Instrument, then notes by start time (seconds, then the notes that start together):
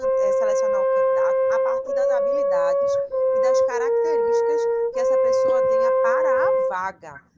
horn
0.00 C5
1.85 C#5
3.10 C5
3.70 A#4
4.93 C5